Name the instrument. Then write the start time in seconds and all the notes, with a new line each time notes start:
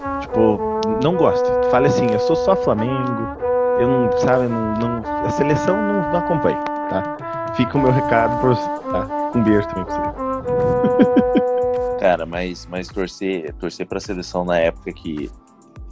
trombone
0.00 C#4
0.30 B3
0.56 A3
1.10 B3
2.76 D4
2.85 C#4
3.40 B3
4.48 E4
5.03 D4
7.20 E4
7.73 D4
8.82 C4
9.08 D4
9.32 E4
9.86 D4
10.16 C4
10.43 B3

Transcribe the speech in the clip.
Tipo, não goste. Fale assim, eu sou só Flamengo, eu não, sabe, não, não, a seleção não, não acompanha, tá? Fica o meu recado por você, tá? Com um beijo também pra você. Cara, mas, mas torcer, torcer pra seleção na época que